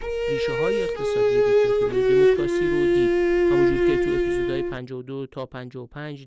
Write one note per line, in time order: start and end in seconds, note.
0.01 0.95 A#4
0.95 1.90 G#4
1.91 2.35 F#4
2.35 4.74 F4